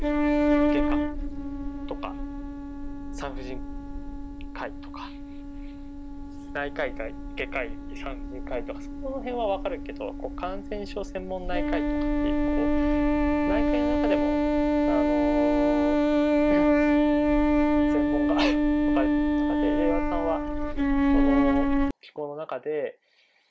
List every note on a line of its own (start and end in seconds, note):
0.00 1.14 D4
1.14 11.52 C#4
11.52 20.75 D4
20.75 21.91 C#4